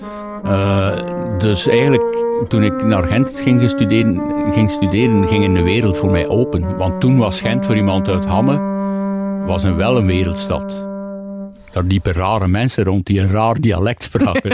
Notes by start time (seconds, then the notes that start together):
0.00 G#3
0.41 G3
0.83 F3
1.63 A#3
2.49 C4
3.32 C#4
4.14 D4
4.95 A3
5.77 D3
6.60 F#3
7.40 G3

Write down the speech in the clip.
Eh, dus eigenlijk, toen ik naar Gent ging studeren, ging studeren, ging een wereld voor mij open. Want toen was Gent voor iemand uit Hamme was een, wel een wereldstad. Daar liepen rare mensen rond die een raar dialect spraken.